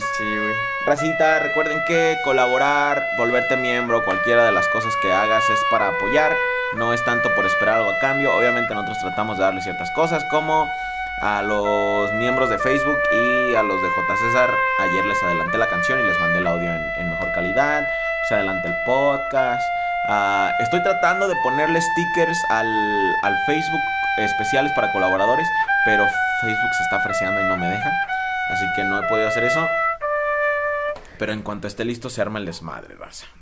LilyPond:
\new Staff \with { instrumentName = "trumpet" } { \time 4/4 \tempo 4 = 62 cis''4 e''4 fis''4 e''4 | d''4 cis''4 b'4 d''4 | e''4 fis''2. | e''4 d''4 c''2 |
d''4 e''2. | f''2 a''2 | g''2 a''8 g''8 fis''4 | e''8 fis''16 g''16 fis''4 e''4 d''4 | }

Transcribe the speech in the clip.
Sí, güey. Racita, recuerden que colaborar, volverte miembro, cualquiera de las cosas que hagas es para apoyar. No es tanto por esperar algo a cambio. Obviamente nosotros tratamos de darle ciertas cosas como a los miembros de Facebook y a los de J. César. Ayer les adelanté la canción y les mandé el audio en, en mejor calidad. Pues adelante el podcast. Ah, estoy tratando de ponerle stickers al, al, Facebook especiales para colaboradores, pero Facebook se está freseando y no me deja. Así que no he podido hacer eso. Pero en cuanto esté listo, se arma el desmadre, raza.